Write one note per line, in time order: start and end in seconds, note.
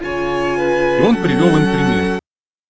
0.00 1.12 C#3
0.00 1.09 F4
0.00 0.57 C#5
0.00 1.11 G#5
0.57 1.12 B4
1.11 2.19 F#3
1.11 2.19 C#4
1.11 2.19 A4
1.11 2.19 F#5